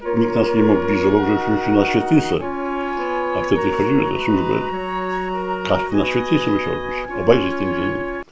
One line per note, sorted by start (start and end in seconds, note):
0.00 1.20 A#3
0.00 1.19 F4
0.00 2.35 A#4
0.00 1.16 C#5
1.16 2.37 D#4
1.16 2.36 F#4
1.16 2.34 F#5
2.38 2.96 C#4
2.38 3.52 F4
2.38 4.14 C#5
2.38 3.55 G#5
2.96 3.52 B3
3.52 4.11 A#3
3.52 7.05 F#4
3.52 5.90 A#5
4.13 4.70 G#3
4.13 4.72 B4
4.70 5.88 F#3
4.70 5.31 C#5
5.33 5.90 A#4
5.90 7.07 B3
5.90 7.07 D#5
5.90 8.23 G#5
7.07 8.23 C#4
7.07 8.23 F4
7.07 8.23 C#5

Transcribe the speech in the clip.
Nikt nas nie mobilizował, żebyśmy szli na świetlicę. A wtedy chodziły te służby. Każdy na świetlicy musiał być. Obejrzeć ten dzień.